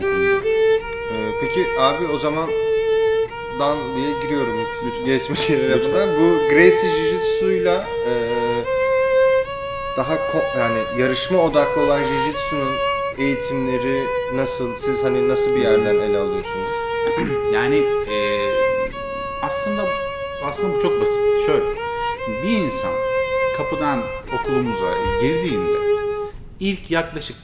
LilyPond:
\new Staff \with { instrumentName = "violin" } { \time 4/4 \tempo 4 = 73 g'8 a'8 ais'2 a'4 | ais'2~ ais'8 a'4.~ | a'4. ais'4 c''4 cis''8~ | cis''2 b'8 ais'8 cis''4 |
b'2 gis'2 | ais'4 gis'4 c''4 cis''4~ | cis''4 gis'4. ais'8 c''4~ | c''4. ais'16 gis'16 ais'4 gis'4 | }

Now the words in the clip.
okulumdalar. Ee, peki abi o zaman dan diye giriyorum hiç geçmiş Lütfen. yapmadan. Bu Gracie Jiu-Jitsu'yla e, daha ko- yani yarışma odaklı olan Jiu-Jitsu'nun eğitimleri nasıl? Siz hani nasıl bir yerden ele alıyorsunuz? Yani e, aslında aslında bu çok basit. Şöyle, bir insan kapıdan okulumuza girdiğinde ilk yaklaşık